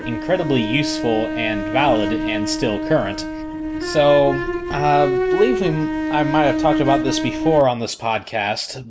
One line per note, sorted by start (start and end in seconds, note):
0.00 3.81 D#4
3.81 4.76 F4
4.76 5.71 F#4
5.71 7.61 D#4